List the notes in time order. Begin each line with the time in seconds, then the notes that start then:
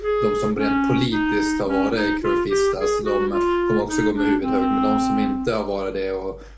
0.00 G#4
0.55 C#4
1.08 D#4
1.65 C#4
1.93 D#4
2.21 F4
2.47 G4
2.77 G#4
3.02 F#4
3.30 F4
3.85 D#4
4.13 D4
4.39 C4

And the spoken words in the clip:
de som rent politiskt har varit cruyffistas, de kommer också gå med huvudet högt. Men de som inte har varit det och